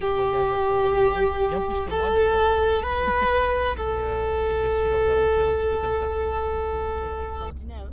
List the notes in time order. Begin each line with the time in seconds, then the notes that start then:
0.00 G4
1.90 A4
2.82 B4
3.76 A4